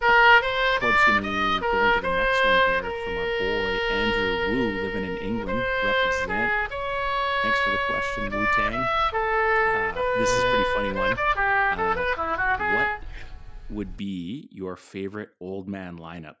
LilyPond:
\new Staff \with { instrumentName = "oboe" } { \time 4/4 \tempo 4 = 148 ais'4 c''4 d''4 dis''4 | ais'4 c''2 ais'4~ | ais'1~ | ais'4. c''2 gis'8~ |
gis'8 cis''2.~ cis''8~ | cis''8 d''4 e''4 a'4.~ | a'8 b'2~ b'8 c''8 d''8 | g'4 a'8 b'8 e'8 fis'8 gis'4 | }